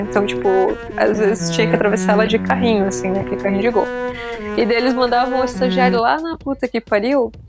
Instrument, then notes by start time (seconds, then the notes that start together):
cello
0.03 B2
0.44 B3
0.71 A#3
0.91 G#3
1.17 F#3
1.38 E3
1.83 F#3
2.30 F#2
2.78 B2
3.70 B3
4.15 A#3
4.37 G#3
4.61 A#3
5.08 B3
5.54 F#3